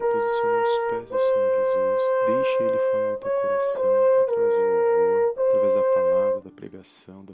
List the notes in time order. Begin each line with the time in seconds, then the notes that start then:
0.00 A#4
1.10 C5
3.21 C#5
3.75 C5
4.28 A#4
5.36 C5